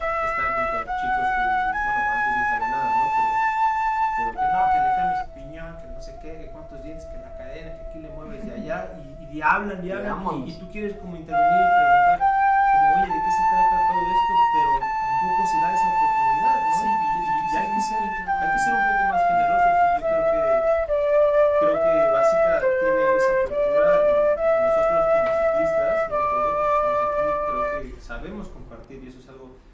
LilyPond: \new Staff \with { instrumentName = "flute" } { \time 4/4 \tempo 4 = 69 e''4 fis''4 gis''4 a''4~ | a''4 fis''4 e''2~ | e''1~ | e''4 f''4 g''4 a''4 |
ais''4 a''2.~ | a''4 g''4 f''4 e''4 | d''4 e''4 c''4 d''4 | e''2 d''2 | }